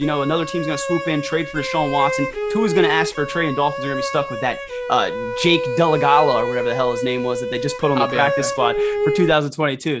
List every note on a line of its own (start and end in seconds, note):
0.01 1.54 C#5
1.54 2.32 C5
2.34 3.12 G#4
3.14 4.68 C#5
4.68 7.80 B4
7.81 8.58 C#5
8.58 9.33 G#4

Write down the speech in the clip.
You know, another team's going to swoop in, trade for Deshaun Watson. Tua's going to ask for a trade, and Dolphins are going to be stuck with that uh, Jake Dolegala or whatever the hell his name was that they just put on the practice squad for 2022.